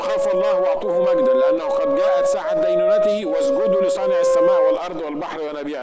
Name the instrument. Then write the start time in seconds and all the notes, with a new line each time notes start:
horn
0.00 C#5
0.81 C5
1.60 C#5
2.42 D#5
3.22 C#5
3.98 C5